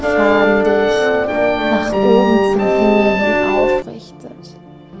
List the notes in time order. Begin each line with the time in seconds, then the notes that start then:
0.00 D4 A4 D5 F5
0.63 F#5
0.97 C4
1.26 A#3 D4 G5
1.58 A3
1.92 G3 G4 A#5
2.57 C4 D#5 A5
3.20 D4 F#4 D5
3.54 C5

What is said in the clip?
Faden dich nach oben zum Himmel hin aufrichtet.